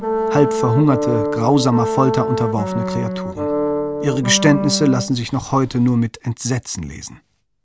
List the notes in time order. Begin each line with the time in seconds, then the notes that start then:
0.00 A3
0.83 D3
1.70 A3
2.55 F#3
3.34 D3
4.22 G3